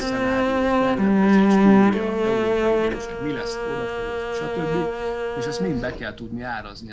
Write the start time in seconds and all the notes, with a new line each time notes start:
0.00 C4
0.97 G3
1.93 A3
2.93 A#3